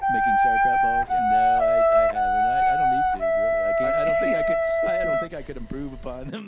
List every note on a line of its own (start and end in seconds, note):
0.00 1.05 G5
1.07 1.59 F#5
1.59 2.11 E5
2.12 3.18 F#5
3.19 5.29 E5